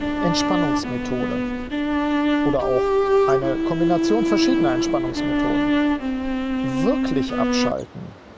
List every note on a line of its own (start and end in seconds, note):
0.00 0.83 D4
0.83 1.69 B3
1.71 2.56 D4
2.60 3.42 G4
3.42 5.14 E4
5.14 5.99 D4
5.99 7.28 C4
7.29 7.71 B3